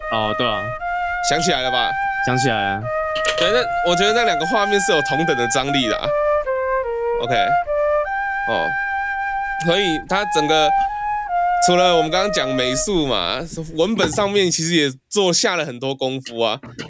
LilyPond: \new Staff \with { instrumentName = "flute" } { \time 4/4 \tempo 4 = 149 dis''2 f''2 | g''2. dis''4~ | dis''4 f''2 g''4~ | g''2 f''8 dis''8 d''4 |
c''4 ais'4 f''4 d''4 | g''1~ | g''4 gis''4 g''4 gis''4 | f''2 dis''2 | }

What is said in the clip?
哦，对啊，想起来了吧？想起来了。对，那我觉得那两个画面是有同等的张力的啊。OK，哦，所以他整个除了我们刚刚讲美术嘛，文本上面其实也做下了很多功夫啊。